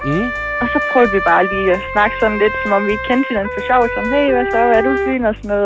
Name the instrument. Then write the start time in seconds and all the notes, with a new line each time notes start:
trumpet
0.00 D5
1.69 C5
3.43 B4
4.27 G4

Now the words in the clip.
Mm. Og så prøvede vi bare lige at snakke sådan lidt, som om vi ikke kendte hinanden for sjov. Som, hey, hvad så? Hvad er du i byen og sådan noget?